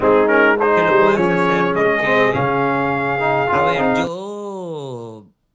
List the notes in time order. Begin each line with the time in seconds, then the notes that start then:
0.00 G#3 C4 D#4 G#4
0.27 C#4 A#4
0.60 D#4 G#4 C5
0.89 G3
1.15 F3 C#4 C#5
1.75 G#3 D#5
2.05 C4
2.33 C#3 C#4 F5
3.19 D#4
3.47 C#4 F4
3.77 C4 D#4